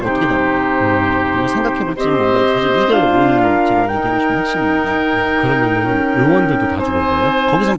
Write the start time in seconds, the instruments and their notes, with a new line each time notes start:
0.00 bassoon C3, clarinet D#4, oboe G4, flute C5
1.95 bassoon C4, clarinet G4, oboe C5, flute D#5
2.90 bassoon D4, clarinet F4, flute F5
3.42 oboe A#4
3.87 clarinet D#4, flute G5
3.93 bassoon D#4
5.83 bassoon C#4
6.78 bassoon C4, oboe C5, flute G#5